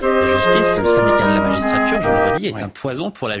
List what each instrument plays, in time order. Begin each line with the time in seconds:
0.00 bassoon C4, clarinet G4, oboe C5, flute D#5
0.41 bassoon F3, clarinet G#4
0.77 bassoon A#3, clarinet F4, oboe A#4
0.83 flute D5
1.01 bassoon G#3
1.19 bassoon G3, clarinet D#4, flute D#5
1.44 clarinet C#4
1.59 bassoon G#3, clarinet C4, oboe G#4
2.01 bassoon D#3, clarinet A#3, oboe G4